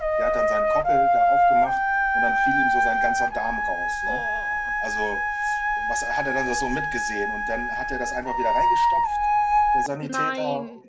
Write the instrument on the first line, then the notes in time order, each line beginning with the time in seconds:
flute
0.00 D#5
0.83 F5
1.65 G5
3.30 G#5
8.24 A#5
9.05 G#5